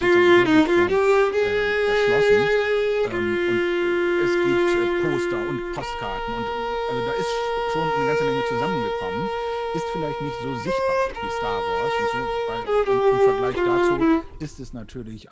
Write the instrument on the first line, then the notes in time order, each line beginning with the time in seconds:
violin
0.01 F4
0.45 D#4
0.66 F4
0.88 G4
1.32 G#4
3.11 F4
5.80 A#4
10.65 C5
11.14 A#4
12.65 G#4
12.86 G4
13.56 F4
13.99 E4